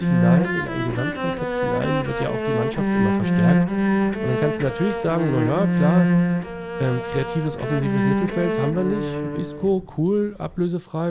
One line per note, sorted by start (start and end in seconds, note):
0.00 0.44 F3
0.44 0.67 F4
0.67 0.90 E4
0.96 1.15 D4
1.15 1.37 C4
1.37 1.83 B3
1.83 2.05 C4
2.05 2.26 A#3
2.26 2.73 A3
2.76 3.21 G3
3.21 3.67 F3
3.67 4.13 G3
4.14 4.60 A3
4.62 5.07 A#3
5.07 5.53 D#3
5.53 6.42 F3
6.42 7.58 A#3
7.62 7.82 A3
7.82 8.28 G3
8.30 8.73 A3
8.73 9.65 D3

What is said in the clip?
hinein, in ein Gesamtkonzept hinein, wird ja auch die Mannschaft immer verstärkt. Und dann kannst du natürlich sagen, naja, klar, ähm, kreatives, offensives Mittelfeld haben wir nicht. Isco, cool, ablösefrei,